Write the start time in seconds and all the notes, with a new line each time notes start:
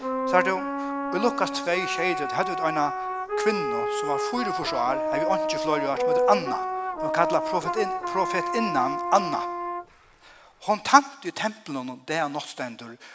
0.00 C4
0.53 C#4
1.72 F#4
3.28 G#4
4.36 F#4
4.64 E4
4.86 D#4
5.96 B3
6.45 F#4
6.96 D#4
7.64 F4
7.76 F#4
8.02 F4